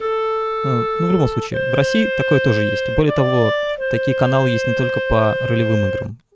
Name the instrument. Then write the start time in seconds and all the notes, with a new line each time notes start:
clarinet
0.00 A4
1.52 C5
3.06 D5
3.78 C5